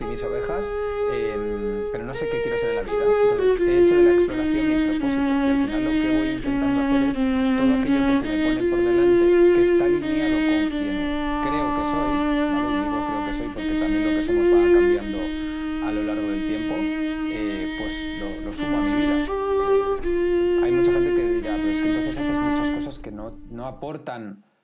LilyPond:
\new Staff \with { instrumentName = "viola" } { \time 4/4 \tempo 4 = 84 gis'2. ais'4 | gis'8. fis'16 f'4 dis'4 cis'4 | dis'4 cis'4 c'4 cis'8 dis'8 | f'2 dis'4 d'4~ |
d'2. dis'4 | f'4 dis'2.~ | dis'2 d'4 g'4 | f'2 dis'4 d'4 | }